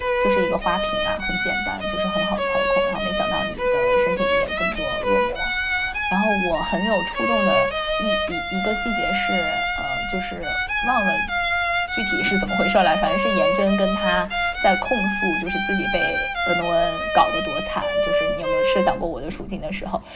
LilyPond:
\new Staff \with { instrumentName = "violin" } { \time 4/4 \tempo 4 = 101 b'4 dis''4 fis''4 dis''4 | cis''4 dis''4 b'4 cis''8 dis''16 e''16 | dis''8 b'8 fis''4 gis''4 ais''4 | cis''4 dis''4 f''2~ |
f''4. fis''8 gis''4 f''4 | fis''4 f''8 dis''8 cis''4 dis''4 | f''8 fis''8 gis''4 g''4. f''8 | dis''2 d''4 c''4 | }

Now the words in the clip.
就是一个花瓶啊，很简单，就是很好操控，然后没想到你的身体里有这么多恶魔。然后我很有触动的一一一个细节是，呃，就是忘了。具体是怎么回事来？反正是颜真跟他在控诉，就是自己被恩诺恩搞得多惨。就是你有没有设想过我的处境的时候？